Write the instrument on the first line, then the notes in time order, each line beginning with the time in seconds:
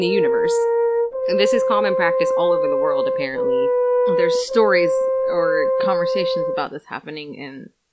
horn
0.00 A#4
1.12 C5
3.34 B4
4.47 C5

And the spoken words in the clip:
the universe. And this is common practice all over the world apparently. There's stories or conversations about this happening in,